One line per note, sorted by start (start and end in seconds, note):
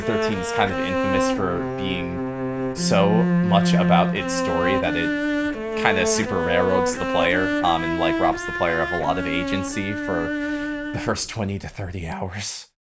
0.00 0.32 A3
0.32 0.67 A#3
0.69 1.36 C4
1.36 2.76 C3
2.77 4.16 F3
4.17 4.84 C4
4.84 5.53 D4
5.53 6.23 A3
6.24 6.94 B3
6.96 7.30 C4
7.30 7.64 D4
7.64 8.32 E4
8.32 9.02 F4
9.04 9.71 C#4
9.71 11.11 D4